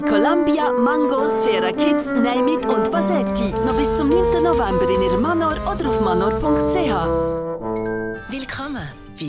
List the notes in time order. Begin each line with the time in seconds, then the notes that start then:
0.00 D4
0.58 B3
1.15 A3
1.76 D4
2.03 C#4
2.31 B3
2.61 A3
2.92 G3
3.50 A3
4.07 A#3
4.67 B3
5.21 G#3
5.82 A3
6.41 D3
6.98 E3
7.59 A2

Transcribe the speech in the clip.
Columbia, Mango, Sfera Kids, Name It und Basetti. Noch bis zum 9. November in Ihrer Manor oder auf manor.ch. Willkommen bei